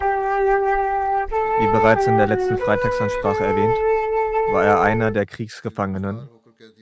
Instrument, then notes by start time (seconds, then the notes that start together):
flute
0.00 G4
1.31 A4
1.94 G4
2.26 F#4
2.59 B4
3.23 A4